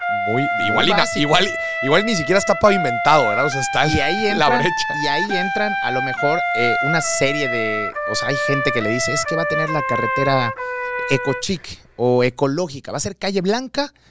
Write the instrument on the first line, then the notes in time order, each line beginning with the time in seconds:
trumpet
0.00 F5
0.87 E5
2.64 F5
3.51 G5
4.40 A5
5.29 G5
6.16 F5
7.03 E5
7.95 D5
8.80 E5
9.25 D5
9.67 C5
10.57 B4